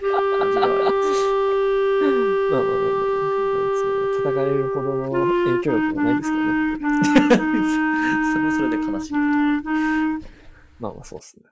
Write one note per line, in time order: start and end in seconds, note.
0.00 5.09 G4
5.10 5.64 F4
5.64 5.92 D#4
5.93 6.20 D4
6.20 6.76 D#4
6.79 7.35 D4
7.35 9.05 D#4
9.09 9.62 D4
9.62 10.19 D#4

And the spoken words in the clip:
感じではあります。まあまあまあまあ、まあ、別に、まあ叩かれるほどの影響力もないですけどね、僕らに。それもそれで悲しいけど、はい。まあまあまあまあそうっすね。